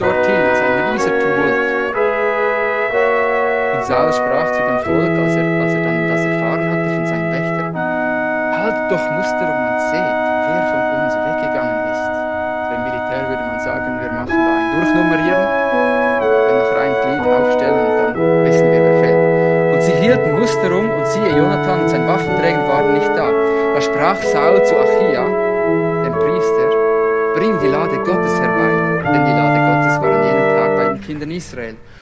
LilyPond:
<<
  \new Staff \with { instrumentName = "trumpet" } { \time 4/4 \tempo 4 = 62 b'4 cis''4 e''2 | dis''4 e''2. | fis''1~ | fis''2~ fis''8. gis''4~ gis''16~ |
gis''8. fis''2 e''4~ e''16~ | e''2 fis''2 | e''2. cis''4~ | cis''4 d''4 f''4 e''4 | }
  \new Staff \with { instrumentName = "horn" } { \time 4/4 fis'2 b'4 cis''4 | b'1~ | b'1~ | b'2.~ b'8. cis''16~ |
cis''4.~ cis''16 b'8 a'8 gis'4~ gis'16~ | gis'8. a'2.~ a'16~ | a'4 b'8 a'8 gis'4 a'4~ | a'2. ais'4 | }
  \new Staff \with { instrumentName = "trombone" } { \time 4/4 dis'4 cis'4 gis'4 fis'4~ | fis'4 gis'2. | dis'1~ | dis'2~ dis'8. e'4~ e'16~ |
e'4.~ e'16 dis'4 b4~ b16~ | b4 e'2 d'4 | cis'4 b4 e'2~ | e'4 a4 d'2 | }
  \new Staff \with { instrumentName = "tuba" } { \time 4/4 b4 ais4 gis4 ais4 | b4 e2. | b1~ | b2~ b8. e'8 dis'8 cis'16~ |
cis'16 b8 a4 b4 e4~ e16~ | e8. cis4~ cis16 d8 e8 fis8 gis8 | a4 gis4 fis8 e8 a4~ | a8 g8 f8 e8 d4 g4 | }
>>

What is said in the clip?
dorthin, also ein rieser Tumult. Und Saul sprach zu dem Volk, als er, als er dann das erfahren hatte von seinen Wächtern, haltet doch Musterung und seht, wer von uns weggegangen ist. So im Militär würde man sagen, wir machen da ein Durchnummerieren, schön nach Reihen Glied aufstellen und dann wissen wir, wer fehlt. Und sie hielten Musterung und siehe, Jonathan und sein Waffenträger waren nicht da. Da sprach Saul zu Achia, dem Priester, bring die Lade Gottes herbei. Denn die Lade Gottes war an jenem Tag bei den Kindern Israel.